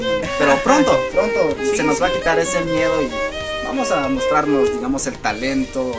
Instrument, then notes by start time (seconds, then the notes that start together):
violin
0.00 C5
0.24 C#5
0.66 C5
1.11 A#4
1.57 G#4
1.78 A#4
2.01 C5
2.21 D#5
2.30 G#4
2.43 C#5
2.65 C5
3.09 C#5
3.31 D#5
3.76 C#5
4.16 C5
4.44 G#4